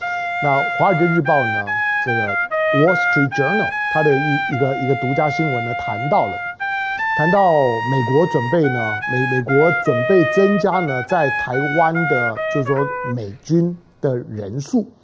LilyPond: \new Staff \with { instrumentName = "trumpet" } { \time 4/4 \tempo 4 = 146 f''2. g''4 | gis''4 g''8 f''8 dis''4 f''4 | g''4 gis''4 g''4 f''4~ | f''1 |
g''4 a''4 ais''2~ | ais''4 fis''4 gis''4 f''4 | dis''2 f''8 fis''8 gis''4 | fis''4 f''4 dis''8. cis''16 b'4 | }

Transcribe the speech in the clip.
那《华尔街日报》呢，这个。Wall Street Journal，它的一一个一个独家新闻呢，谈到了，谈到美国准备呢，美美国准备增加呢，在台湾的，就是说美军的人数